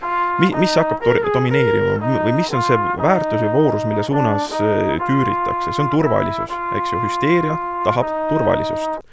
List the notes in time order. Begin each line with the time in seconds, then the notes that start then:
0.01 F4
0.53 D#4
1.00 A#4
1.23 G#4
1.50 A#4
2.00 D#4
2.51 F4
2.98 D#4
4.12 D4
4.51 D#4
4.99 F4
6.01 E4
6.49 F4
8.00 D#4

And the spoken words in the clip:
mi-, mis hakkab to-, domineerima või mis on see väärtus või voorus, mille suunas tüüritakse, see on turvalisus, eks ju, hüsteeria tahab turvalisust.